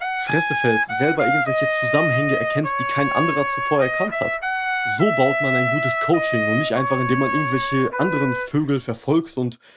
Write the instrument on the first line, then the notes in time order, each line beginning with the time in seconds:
trumpet
0.00 F#5
0.26 G#5
0.88 F#5
1.18 F5
1.46 D#5
2.63 C#5
3.79 D#5
4.11 E5
4.41 F#5
4.99 E5
6.13 D#5
6.74 C#5
7.91 B4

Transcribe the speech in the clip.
Fresse fällst, selber irgendwelche Zusammenhänge erkennst, die kein anderer zuvor erkannt hat. So baut man ein gutes Coaching und nicht einfach, indem man irgendwelche anderen Vögel verfolgt und